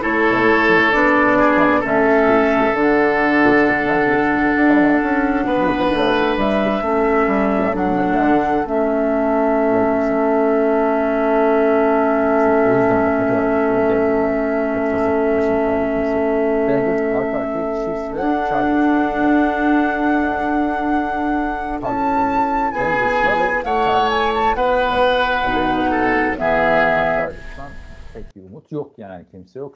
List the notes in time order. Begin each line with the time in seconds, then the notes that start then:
0.00 A3 E4 A4 C#5
0.92 B3 D4 D5
1.38 G#4
1.80 A3 C#4 A4 E5
2.72 D3 D4 F#5
4.56 D4
5.02 C#4
5.45 B3 B4
5.93 A3
6.36 G3 E5
6.81 A3 C#4 A4
7.27 G3
7.73 F#3 D4 F#5
8.17 D3
8.64 A3 C#4 E5
18.15 D4 F#5
18.22 D4
21.81 C#4 E4 A5
22.71 B3 G#4 G#5
23.64 A3 C#5 F#5
24.09 G#5
24.34 A5
24.54 B3 B4 F#5
25.43 B2 D#4
25.90 A4
26.36 E3 B3 G#4 E5